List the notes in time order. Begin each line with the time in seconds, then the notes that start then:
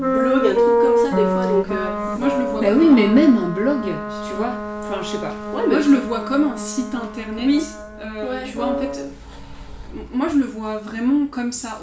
0.00 C4
0.53 A#3
1.11 F#3
1.68 G#3
2.18 C#3
2.73 G#3
8.54 C#3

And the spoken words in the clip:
blog, un truc comme ça, des fois, donc... euh, Moi, je le vois Bah comme oui, un- mais même un blog, tu vois. Enfin, je sais pas. Ouais, mais Moi, je le vois comme un site internet. Oui. Euh, Ouais. Tu vois, en fait, moi, je le vois vraiment comme ça.